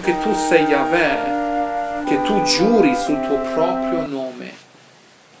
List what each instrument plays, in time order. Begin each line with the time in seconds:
0.00 bassoon D#4, clarinet D#4, oboe A#4, flute G5
0.99 bassoon D4, clarinet D4, flute F5
2.02 bassoon B3, oboe G4, flute G5
2.57 flute F5
3.03 bassoon C4, clarinet C4, flute E5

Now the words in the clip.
che tu sei Yahweh, che tu giuri sul tuo proprio nome,